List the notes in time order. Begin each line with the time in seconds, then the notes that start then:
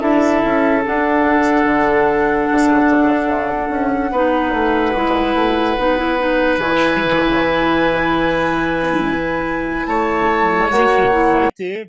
0.00 D4 E4 A4 E5
0.44 C#4
0.83 D4 F#5
1.64 D3
2.51 D4
3.69 C#4
4.11 B3 D#4 B4
4.52 A3
4.95 G#3 E4
5.34 A3
5.78 B3 D#4
5.97 E4
6.18 D#4
6.57 E3 E4 G#5
9.86 A3 C#5 A5
10.70 A#3 F#4 F#5
11.11 E4